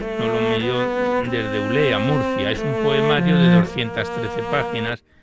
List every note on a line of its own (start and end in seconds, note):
0.00 0.61 A3
0.61 1.24 B3
1.25 2.53 C4
2.56 3.17 A3
3.17 3.65 F3
3.65 4.93 A#3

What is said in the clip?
no lo medio desde Ulea, Murcia. Es un poemario de 213 páginas